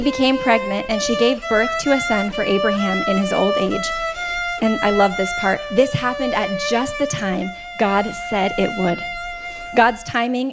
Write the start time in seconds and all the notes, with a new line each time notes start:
0.01 C5
0.89 D5
1.42 E5
1.83 F5
2.32 D5
2.77 E5
3.21 D5
3.70 E5
4.14 F5
4.64 E5
5.10 F5
5.55 D5
7.40 F5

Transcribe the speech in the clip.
became pregnant and she gave birth to a son for Abraham in his old age. And I love this part. This happened at just the time God said it would. God's timing